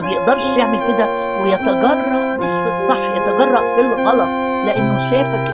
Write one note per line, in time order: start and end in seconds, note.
0.00 0.39 C#4
0.00 1.58 F4
0.00 1.59 C#5
0.00 0.80 G#5
0.42 0.81 C4
0.80 1.59 A#3
0.80 2.38 G5
1.59 2.38 C4
1.59 2.38 E4
1.59 5.15 C5
2.38 2.77 F3
2.38 4.75 F4
2.38 3.96 G#5
2.77 3.17 G3
3.18 3.57 G#3
3.57 3.95 A#3
3.95 4.74 C4
3.95 5.52 G5
4.76 5.52 C3
4.76 5.52 E4
5.15 5.52 A#4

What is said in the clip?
بيقدرش يعمل كده ويتجرأ مش في الصح يتجرأ في الغلط لأنه شافك